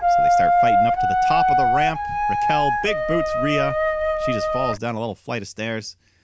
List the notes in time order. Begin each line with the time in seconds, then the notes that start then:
0.00 F5
0.95 F#5
1.92 G#5
2.84 D#5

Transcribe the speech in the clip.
So they start fighting up to the top of the ramp. Raquel big boots Rhea. She just falls down a little flight of stairs.